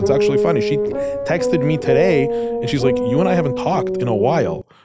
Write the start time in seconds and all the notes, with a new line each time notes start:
0.00 G#3
0.91 C#4
1.36 B3
1.84 A#3
2.79 B3
3.71 F#3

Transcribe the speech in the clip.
It's actually funny. She texted me today, and she's like, "You and I haven't talked in a while,"